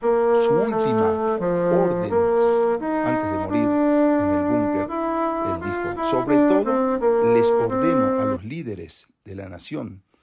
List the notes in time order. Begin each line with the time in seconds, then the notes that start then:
0.02 A#3
0.70 A3
1.39 F3
2.09 A#3
2.79 D#4
3.49 D4
4.88 E4
5.60 F4
5.96 E4
6.26 D4
6.64 C4
7.00 A#3
7.68 C4